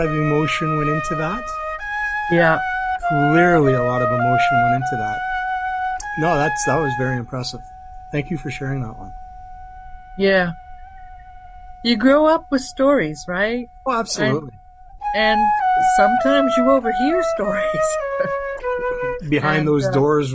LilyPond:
\new Staff \with { instrumentName = "flute" } { \time 4/4 \tempo 4 = 100 dis''2. gis''4 | fis''4 f''4 dis''4 f''4 | fis''2 gis''2 | fis''1~ |
fis''1~ | fis''1~ | fis''4 gis''4 fis''4 e''4 | fis''8 e''8 dis''4 cis''4 b'4 | }